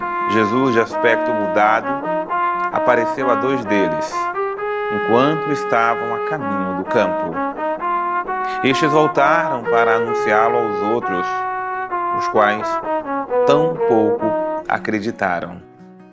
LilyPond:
\new Staff \with { instrumentName = "trombone" } { \time 4/4 \tempo 4 = 131 f'2 dis'2 | cis'8 dis'8 f'4 dis'4 cis'4 | dis'4 f'8 g'8 gis'2~ | gis'2 cis'4 dis'4 |
cis'8 dis'8 f'4 fis'4 f'4 | dis'4 ais'4 gis'2 | fis'2 f'4 fis'8 e'8 | dis'8 cis'8 b4 ais4 dis'4 | }